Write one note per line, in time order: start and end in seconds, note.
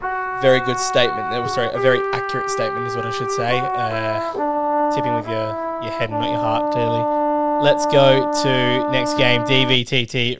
0.01 1.74 F#4
1.74 3.48 G4
3.49 3.91 F#4
3.91 4.34 E4
4.37 5.23 D4
5.23 6.09 E4
6.09 9.77 D4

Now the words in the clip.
very good statement. Was sorry, a very accurate statement is what I should say. Uh, tipping with your your head and not your heart, clearly. Let's go to next game. DVTT